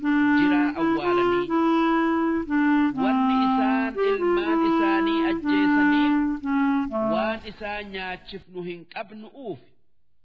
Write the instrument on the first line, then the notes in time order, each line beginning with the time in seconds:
clarinet
0.00 D4
0.74 E4
1.01 F4
1.46 E4
2.45 D4
2.93 C4
3.94 G4
4.18 F4
4.42 E4
5.40 D4
6.40 C#4
6.88 A3